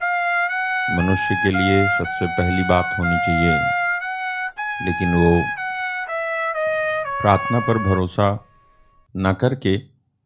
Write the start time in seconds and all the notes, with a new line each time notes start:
0.00 F5
0.49 F#5
0.98 G#5
1.52 F5
2.03 F#5
3.02 F5
4.00 F#5
4.56 G#5
5.56 F#5
6.07 E5
6.54 D#5
7.04 C#5